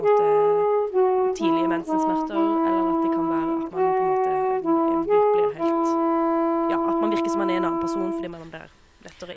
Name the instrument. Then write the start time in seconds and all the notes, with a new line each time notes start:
saxophone
0.00 G#4
0.90 F#4
1.36 E4
1.84 D#4
2.30 E4
3.71 F#4
4.61 E4
5.05 G#4
5.54 E4